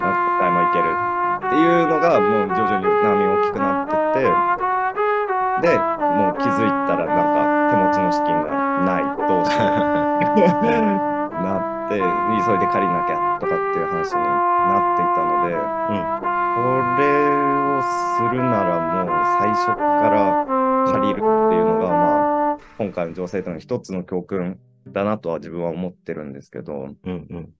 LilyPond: \new Staff \with { instrumentName = "trombone" } { \time 4/4 \tempo 4 = 85 f'2 fis'4 gis'8 fis'8 | gis'4 cis'8 dis'8 f'8 fis'8 gis'8 fis'8 | e'8 d'8 cis'4 d'2 | cis'4 d'2. |
e'4 f'2 g'4 | f'2 e'4 f'4~ | f'2 e'4 f'4 | d'4 c'4 a4 d'4 | }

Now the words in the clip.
あ今回もいけるっていうのがもう徐々に波大きくなってって、で、もう気づいたらなんか手持ちの資金がない、どうしようなって、急いで借りなきゃとかっていう話になっていたので、うん。これをするならもう最初から借りるっていうのが、まあ、今回の情勢との一つの教訓だなとは自分は思ってるんですけど、うん。